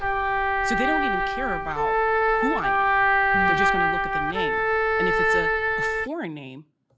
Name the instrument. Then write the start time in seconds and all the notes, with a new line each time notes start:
oboe
0.00 G4
1.75 A4
2.62 G4
4.34 A4